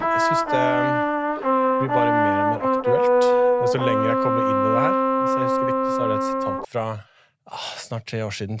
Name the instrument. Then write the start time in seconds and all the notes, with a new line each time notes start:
trombone
0.00 E4
0.46 D4
1.42 C4
1.88 D4
2.59 C4
2.83 B3
3.79 C4